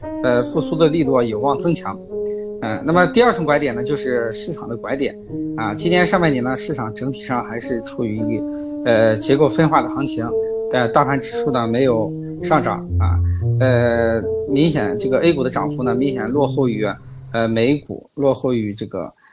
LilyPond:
\new Staff \with { instrumentName = "tuba" } { \time 4/4 \tempo 4 = 114 dis'8 d'8 c'4 ais8 gis8 fis4 | gis4 cis'8 c'8 ais4 gis4~ | gis2 dis4 gis4~ | gis2~ gis8 cis'4 d'8~ |
d'4. dis'2 a8~ | a4. ais4 dis4 f8~ | f8 f,4 ais,4 ais8 a8 g8 | gis8 g8 f8 d8 g4 c4 | }